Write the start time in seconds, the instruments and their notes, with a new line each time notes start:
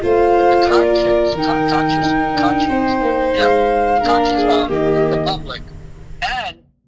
0.00 tuba A3, viola F4, violin C5, flute F5
0.68 tuba A#3, violin A#4, flute D5
1.33 tuba D#3, viola D#4, flute G5
2.02 tuba D#4
2.34 tuba D4
2.67 tuba C4, violin C5
3.01 tuba A#3
3.34 tuba G#3, flute F5
3.99 tuba A#3, viola D4, violin A#4
4.35 violin G#4
4.67 tuba D#3, viola A#3, violin G4, flute D#5